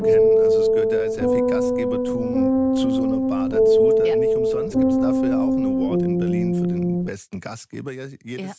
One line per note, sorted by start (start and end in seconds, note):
0.00 1.18 A3
1.19 2.33 B3
2.33 3.50 C4
3.51 4.69 A3
4.73 5.88 C4
5.88 7.06 F3